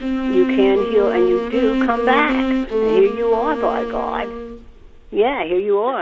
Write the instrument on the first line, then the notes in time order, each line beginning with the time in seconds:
viola
0.00 C4
0.75 A#3
1.51 C4
1.90 A#3
2.26 C4
2.70 A3
3.03 A#3